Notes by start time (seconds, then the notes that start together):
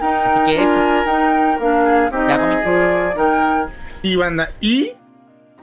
0.00 D#4 A#4 G5
0.53 D4 F4 G#5
1.04 D#4 G5
1.58 A#3 D4 F5
1.84 G#4
2.10 C4 D#4 G4 D#5
2.36 G#4
2.63 F3 F4 D5
3.12 D#3 D#4 A#4 G5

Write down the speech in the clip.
Así que eso. Vea, Gomi. Y banda, y